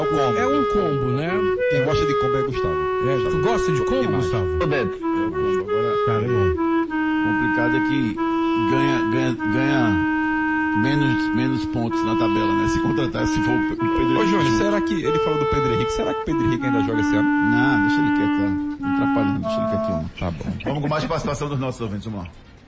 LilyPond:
\new Staff \with { instrumentName = "clarinet" } { \time 4/4 \tempo 4 = 96 gis'2 fis'8 b'8 gis'4 | fis'1 | e'8 fis'8 gis'4 fis'8 e'8 dis'4~ | dis'4 e'2 dis'4~ |
dis'2. e'4~ | e'4 dis'4 e'2 | a'2 e'8 cis'8 d'4~ | d'2 cis'4 a4 | }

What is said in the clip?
O combo. É um combo, né? Quem gosta de combo é Gustavo. É, Gustavo tu gosta de combo, demais. Gustavo? É o combo. Agora, Cara, é bom. complicado é que ganha, ganha, ganha menos, menos pontos na tabela, né? Se contratar, se for o Pe- o Pedro Ô, Júnior, junto. será que ele falou do Pedro Henrique? Será que o Pedro Henrique ainda joga esse ano? Não, deixa ele quieto lá. Não atrapalha não, deixa ele quietinho lá. Tá bom. Vamos com mais participação dos nossos ouvintes, vamos lá.